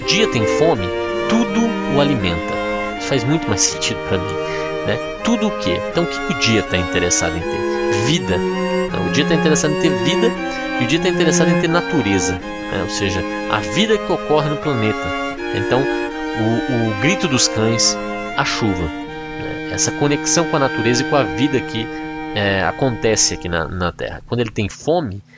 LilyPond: <<
  \new Staff \with { instrumentName = "violin" } { \time 4/4 \tempo 4 = 81 c''4 d''4 dis''4 f''4~ | f''4 dis''2. | f''4 fis''4 gis''4 ais''4 | gis''4 ais''4 g''8. gis''4 g''16~ |
g''8. gis''2 dis''4 f''16~ | f''8. gis''4 g''2 f''16~ | f''4.~ f''16 g''2~ g''16~ | g''1 | }
  \new Staff \with { instrumentName = "violin" } { \time 4/4 g'8 a'8 ais'2 c''4 | ais'2. c''4 | cis''2 b'4 ais'8 c''8 | cis''2. c''8. ais'16~ |
ais'8. c''2. cis''16~ | cis''8. ais'2 c''4~ c''16~ | c''8. ais'2.~ ais'16~ | ais'1 | }
  \new Staff \with { instrumentName = "viola" } { \time 4/4 dis'4 f'4 dis'2 | d'4 g'2 gis'4~ | gis'4 cis'8 dis'8 f'4 fis'4 | gis'4 fis'8 f'8 e'16 dis'8 f'4 cis'16~ |
cis'8. dis'2 gis'4~ gis'16~ | gis'8. f'4 dis'2~ dis'16~ | dis'8. d'4 dis'2~ dis'16~ | dis'1 | }
  \new Staff \with { instrumentName = "cello" } { \time 4/4 c'4 ais8 gis8 g4 gis4 | ais4 dis2 gis4 | cis'4 ais4 gis4 fis4 | f4 fis4 c'8. f4 ais16~ |
ais8. gis2. cis'16~ | cis'8. d'4 dis'8 d'8 c'8 ais8 gis16~ | gis8. ais4 dis2~ dis16~ | dis1 | }
>>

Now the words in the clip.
dia tem fome, tudo o alimenta. Isso faz muito mais sentido para mim. Né? Tudo o que? Então, o que, que o dia está interessado em ter? Vida. Né? O dia está interessado em ter vida e o dia está interessado em ter natureza. Né? Ou seja, a vida que ocorre no planeta. Então, o, o grito dos cães, a chuva. Né? Essa conexão com a natureza e com a vida que é, acontece aqui na, na Terra. Quando ele tem fome,